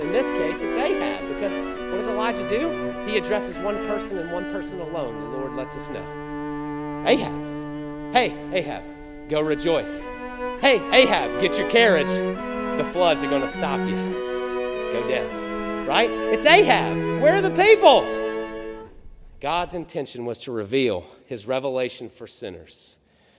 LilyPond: <<
  \new Staff \with { instrumentName = "violin" } { \time 4/4 \tempo 4 = 102 b'4 cis''4. d''16 e''16 d''4~ | d''2 e''4 fis''4~ | fis''1~ | fis''1~ |
fis''2~ fis''8 e''8 d''4 | cis''4 e''4 fis''2 | dis''2 e''4 cis''4 | b'2 cis''2 | }
  \new Staff \with { instrumentName = "violin" } { \time 4/4 fis'4 g'4 fis'2~ | fis'2 a'2~ | a'1~ | a'1~ |
a'4 b'4 cis''4 fis'8 gis'8 | ais'4 b'4 cis''4 ais'4 | b'2. a'4 | gis'2 a'2 | }
  \new Staff \with { instrumentName = "viola" } { \time 4/4 d'4 e'8 d'8 cis'4 b4~ | b2 cis'4 d'4~ | d'1~ | d'1~ |
d'2 cis'4 d'4 | fis'4 b4 cis'4 fis'4~ | fis'2 e'2~ | e'1 | }
  \new Staff \with { instrumentName = "cello" } { \time 4/4 b2 ais4 b4 | b,4 b4 a4 d'4 | d1~ | d1 |
d'4 b4 ais4 b4 | fis4 gis4 ais4 fis4 | b4 a4 gis4 a4 | e2 a2 | }
>>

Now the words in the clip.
In this case, it's Ahab, because what does Elijah do? He addresses one person and one person alone. The Lord lets us know. Ahab. Hey, Ahab, go rejoice. Hey, Ahab, get your carriage. The floods are going to stop you go down, right? It's Ahab. Where are the people? God's intention was to reveal his revelation for sinners.